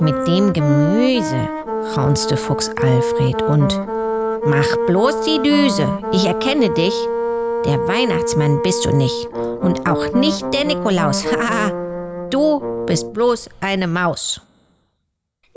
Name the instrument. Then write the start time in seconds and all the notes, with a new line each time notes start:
bassoon
0.00 C4
0.57 D4
1.13 D#4
1.65 A3
2.76 A#3
3.30 A3
3.58 G3
3.85 A3
4.40 A#3
4.93 A3
5.48 G3
6.00 A3
6.56 A#3
9.31 A#2
9.58 C3
9.83 D3
10.11 G3
10.38 C3
10.63 F3
10.96 G3
11.22 D#3
11.46 F3
12.58 A#2